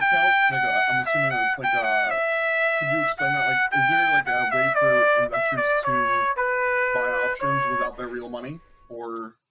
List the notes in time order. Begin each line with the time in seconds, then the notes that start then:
0.00 G5
0.52 F#5
1.05 E5
1.30 F#5
1.62 G5
1.84 F#5
2.10 E5
3.17 F#5
3.71 G5
4.25 F#5
4.51 E5
4.74 D5
5.32 E5
5.56 D5
5.83 C#5
6.36 B4
7.39 C#5